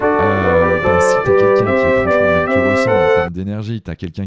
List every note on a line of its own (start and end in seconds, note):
0.00 0.18 D4
0.00 0.59 F#4
0.00 0.41 A4
0.00 1.65 D5
0.18 0.39 C#4
0.43 0.81 B3
0.43 0.82 B4
0.61 0.82 G4
0.81 1.22 F#3
0.81 1.24 A4
0.81 1.23 C5
1.24 1.66 G3
1.24 2.86 G4
1.24 1.65 B4
1.65 2.07 C4
1.65 2.04 C5
1.65 2.06 E5
2.04 2.46 B3
2.04 2.45 D5
2.04 2.46 D5
2.46 2.87 C4
2.46 3.28 C5
2.46 2.87 E5
2.86 3.05 B3
2.86 3.27 A4
2.86 3.28 F#5
3.05 3.26 A3